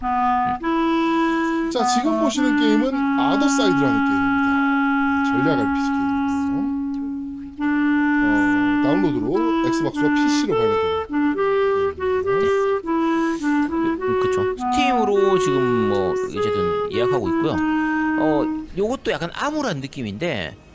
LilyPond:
\new Staff \with { instrumentName = "clarinet" } { \time 4/4 \tempo 4 = 103 b4 e'2 b8 a8 | d'4 cis'2.~ | cis'1~ | cis'4 d'2. |
e'4 d'4 a'4 d'8 g'8~ | g'8 fis'8 g'4 e'4 d'8 e'8 | fis'4 b4 fis'2 | gis'4 fis'8 e'8 dis'2 | }